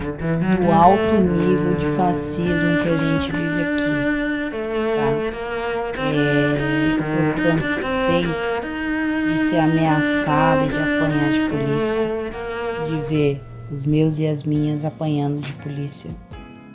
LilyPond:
\new Staff \with { instrumentName = "cello" } { \time 4/4 \tempo 4 = 146 d8 e8 fis8 g8 a4 d4~ | d2 d'4 cis'4 | d'2. a4~ | a4 ais4. c'8 d'4 |
dis'4 dis4 dis'8 d'8 c'4 | ais4 dis'2. | d'4 c'4 d'4 dis'4 | a2 ais2 | }